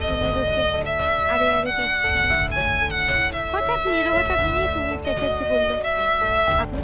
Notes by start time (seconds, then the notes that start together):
0.00 D#5
0.85 E5
1.65 F#5
2.51 G#5
2.90 F#5
3.32 E5
5.04 D#5
5.83 E5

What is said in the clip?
তুনিরকে আরে আরে দেখছিল। হঠাৎ নীরবতা ভেঙে তুনির চ্যাটার্জি বলল, আপনি